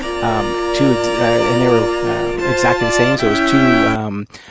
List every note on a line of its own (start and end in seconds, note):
0.00 2.37 A#3
0.00 3.20 F4
0.00 2.38 D5
0.00 2.37 A#5
2.37 3.19 F4
2.37 2.79 C5
2.37 3.16 A5
2.79 3.18 D5
3.17 3.96 C#4
3.17 3.96 E4
3.17 3.96 E5
3.17 3.96 G5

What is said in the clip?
Um, two ex- uh, and they were um, exactly the same. So it was two um,